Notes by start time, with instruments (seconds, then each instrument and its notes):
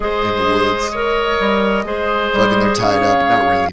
0.00 bassoon G#3, clarinet G#4, oboe C5, flute D#5
0.91 clarinet A#4, oboe C#5
1.39 bassoon G3
1.84 bassoon G#3, clarinet G#4, oboe C5
2.32 bassoon G3
2.76 bassoon C#3, oboe C#5, flute F5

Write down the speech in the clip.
in the woods. Fucking, they're tied up, but not really